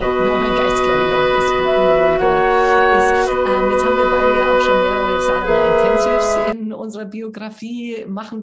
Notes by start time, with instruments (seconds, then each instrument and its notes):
0.00 bassoon B2, clarinet F#4, oboe B4, flute D#5
1.08 bassoon B3
1.64 flute E5
2.18 bassoon A#3, oboe C#5, flute F#5
3.25 bassoon B3, oboe B4, flute D#5
5.44 bassoon A#3, clarinet G#4, flute E5
5.99 bassoon G#3